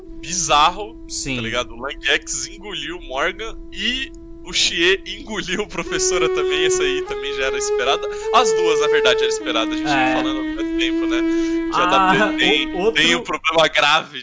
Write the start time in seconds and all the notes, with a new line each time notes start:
0.00 E4
5.86 F#4
7.05 G#4
8.22 A4
9.40 D#4
10.56 E4
11.76 D#4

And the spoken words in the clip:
bizarro. Sim. Tá ligado? O Langex engoliu o Morgan e o Xie engoliu o professora também, essa aí também já era esperada. As duas, na verdade, era esperada. A gente é. falando faz tempo, né? Já ah, tem, outro... tem um problema grave